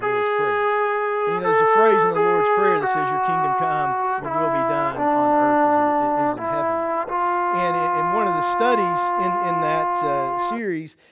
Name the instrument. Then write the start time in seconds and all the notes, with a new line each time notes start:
trombone
0.01 G#4
1.43 A4
2.14 G#4
2.82 F#4
4.24 E4
4.95 D4
6.37 E4
7.08 F4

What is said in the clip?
Lord's Prayer. And you know, there's a phrase in the Lord's Prayer that says, Your kingdom come, your will be done on earth as it is in heaven. And in one of the studies in, in that uh, series